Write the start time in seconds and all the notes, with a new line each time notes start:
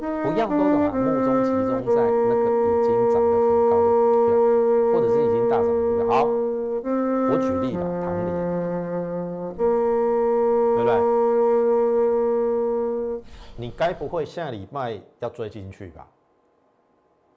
0.00 D#4
0.48 D4
0.90 C4
1.85 A#3
6.82 C4
7.71 F3
9.57 A#3